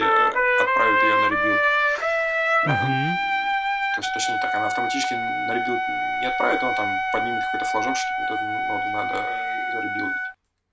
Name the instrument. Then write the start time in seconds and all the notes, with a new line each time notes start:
trumpet
0.00 A4
0.34 B4
0.66 C5
1.30 D5
2.01 E5
2.67 G5
4.02 F#5